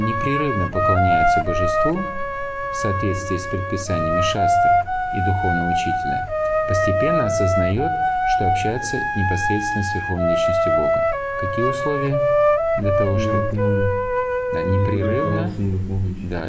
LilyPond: \new Staff \with { instrumentName = "flute" } { \time 4/4 \tempo 4 = 124 cis''4. dis''8 f''4 dis''4 | cis''1 | dis''4 f''4 fis''2~ | fis''4 dis''2 e''4 |
fis''2 gis''2~ | gis''4 e''2 cis''4~ | cis''4 d''4 e''8 d''8 cis''4 | b'2. cis''4 | }